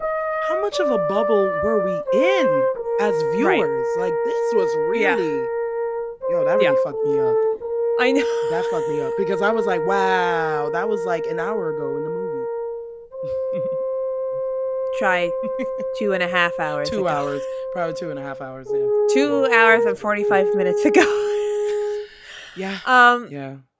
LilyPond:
\new Staff \with { instrumentName = "horn" } { \time 4/4 \tempo 4 = 87 dis''4 d''2 c''4 | ais'1~ | ais'4 c''4 a'4 ais'4~ | ais'1~ |
ais'2. c''4~ | c''1~ | c''2. gis'4 | ais'4 gis'2. | }